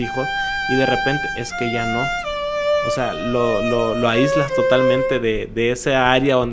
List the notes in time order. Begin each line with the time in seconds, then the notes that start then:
0.00 G5
1.50 F5
2.23 D5
2.99 D#5
4.12 C#5
4.49 C5